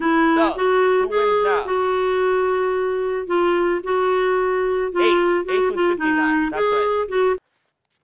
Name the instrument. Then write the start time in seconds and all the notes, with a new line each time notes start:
clarinet
0.00 E4
0.55 F#4
1.08 G#4
1.64 F#4
3.26 F4
3.83 F#4
4.92 F4
5.44 F#4
5.73 F4
5.97 D#4
6.53 G#4
7.08 F#4